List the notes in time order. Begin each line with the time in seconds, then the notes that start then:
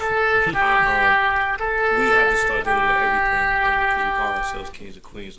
0.00 A4
0.53 G4
1.59 A4
2.65 G4